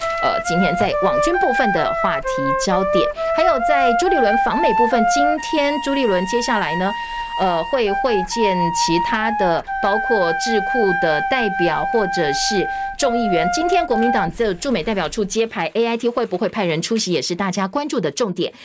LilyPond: \new Staff \with { instrumentName = "flute" } { \time 4/4 \tempo 4 = 134 e''4 f''4 d''4 g''4 | e''4 c''4 d''4 e''4 | f''4 g''4 a''4 f''4 | ais''1~ |
ais''4. g''8 gis''8 ais''4.~ | ais''8 gis''4 g''2~ g''8~ | g''1~ | g''4 f''2 g''4 | }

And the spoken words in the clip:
呃今天在网军部分的话题焦点，还有在朱立伦访美部分，今天朱立伦接下来呢，呃会会见其他的包括智库的代表或者是众议员。今天国民党这驻美代表处揭牌，AIT 会不会派人出席，也是大家关注的重点。